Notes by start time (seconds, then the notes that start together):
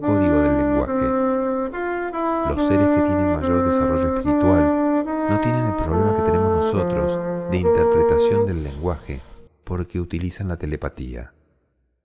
0.00 D4
0.85 C4
1.72 F4
2.12 E4
2.54 D4
3.40 C4
4.23 D4
5.04 D#4
5.90 A3
6.73 F3
7.62 A#3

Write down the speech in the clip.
código del lenguaje. Los seres que tienen mayor desarrollo espiritual no tienen el problema que tenemos nosotros de interpretación del lenguaje porque utilizan la telepatía.